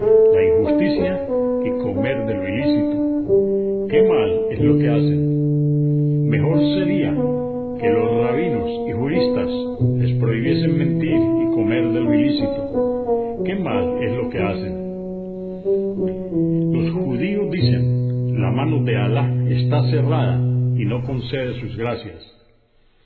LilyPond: \new Staff \with { instrumentName = "tuba" } { \time 4/4 \tempo 4 = 92 a4 d'8 cis'8 b4 cis'4 | d'4 g4 a4 d4~ | d2 d'4 b4 | ais2 b4 b,4 |
e4 e'4. d'8 cis'8 b8 | ais8 fis8 b4 fis2 | g8 fis8 e4 fis4 b,4~ | b,1 | }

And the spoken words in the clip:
la injusticia y comer de lo ilícito. Qué mal es lo que hacen. Mejor sería que los rabinos y juristas les prohibiesen mentir y comer de lo ilícito. Qué mal es lo que hacen. Los judíos dicen, la mano de Alá está cerrada y no concede sus gracias.